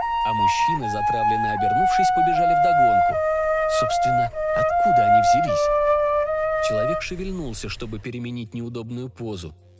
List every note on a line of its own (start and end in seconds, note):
0.00 0.78 A#5
0.81 1.57 G#5
1.57 2.34 F#5
2.34 3.11 F5
3.11 3.88 D#5
3.88 4.27 F5
4.32 4.69 D#5
4.69 5.47 F5
5.47 6.24 D5
6.24 7.02 D#5